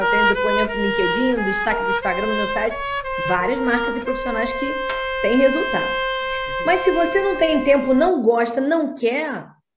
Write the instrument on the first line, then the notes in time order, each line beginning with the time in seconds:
oboe
0.00 A#4
0.34 B4
0.67 A#4
1.35 G#4
1.69 A#4
2.01 C5
2.69 C#5
3.03 C5
3.40 A#4
4.05 C5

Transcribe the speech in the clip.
Eu tenho depoimento no LinkedIn, destaque do Instagram no meu site várias marcas e profissionais que têm resultado. Uhum. Mas se você não tem tempo, não gosta, não quer,